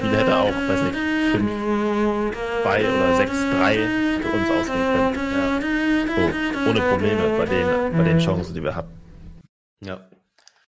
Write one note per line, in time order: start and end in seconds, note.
0.00 0.47 C4
0.49 0.93 C#4
0.93 1.40 D#4
1.40 2.33 G#3
2.33 2.80 A#3
2.82 3.27 C4
3.27 3.74 C#4
3.75 4.21 D#4
4.22 4.67 E4
4.67 5.14 C4
5.15 5.61 C#4
5.61 6.07 D#4
6.07 6.30 E4
6.31 6.53 D#4
6.53 6.76 C#4
6.76 6.99 B3
7.00 7.46 A3
7.47 7.91 B3
7.91 8.38 E3